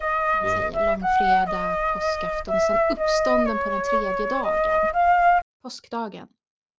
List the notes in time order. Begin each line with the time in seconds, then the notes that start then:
0.00 D#5
0.73 E5
1.01 F#5
1.46 D#5
2.47 E5
2.96 D#5
3.45 C#5
4.43 D#5
4.92 F5